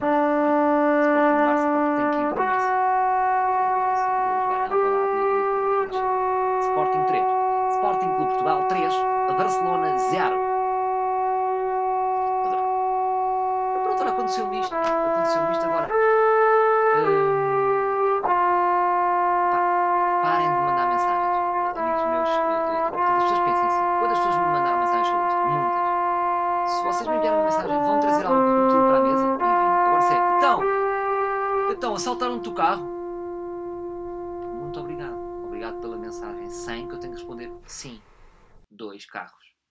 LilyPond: \new Staff \with { instrumentName = "trombone" } { \time 4/4 \tempo 4 = 51 d'2 fis'2 | g'4 fis'2.~ | fis'1~ | fis'8 e'4 a'4 g'4 f'8~ |
f'2~ f'8 e'4 f'8~ | f'2. dis'8 d'8 | c'4 f'4 g'4 f'4~ | f'1 | }